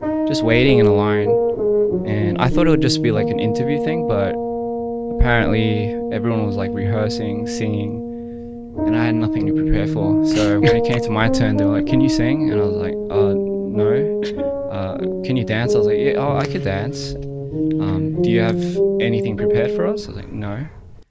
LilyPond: \new Staff \with { instrumentName = "tuba" } { \time 4/4 \tempo 4 = 96 dis'4 gis4 ais8 gis8 fis8 f8 | dis4 ais2.~ | ais1~ | ais2 dis'4 dis4 |
dis'4 ais4 c'8 d'8 dis'4 | gis4 g4 gis4 cis'4 | fis4 gis4 cis2 | dis4 f4 g4 gis4 | }